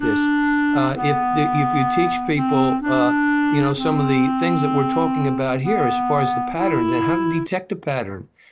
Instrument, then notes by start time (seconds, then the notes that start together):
clarinet
0.00 D4
0.94 B3
2.34 C4
2.80 D4
3.76 C4
5.61 B3
6.55 E4